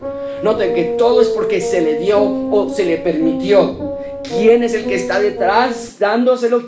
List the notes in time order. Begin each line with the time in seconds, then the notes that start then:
0.01 C#4
0.55 A#3
1.09 A3
1.60 A#3
2.15 C4
2.67 C#4
3.20 C4
3.78 C#4
4.30 A#3
4.82 B3
5.36 A#3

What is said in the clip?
Noten que todo es porque se le dio o se le permitió ¿Quién es el que está detrás dándoselo?